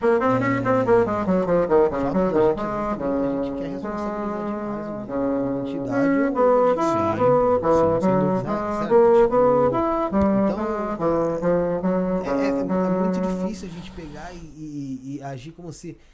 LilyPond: \new Staff \with { instrumentName = "bassoon" } { \time 4/4 \tempo 4 = 142 ais8 c'8 cis'8 c'8 ais8 gis8 fis8 f8 | dis8 cis8 fis8 dis8 gis4 cis4~ | cis4 gis2. | cis2 cis'4 b4 |
e'4 b4 e4 fis4 | gis4 ais4 b4 e'4 | g4 gis4 e4 f4 | fis4 cis4 fis2 | }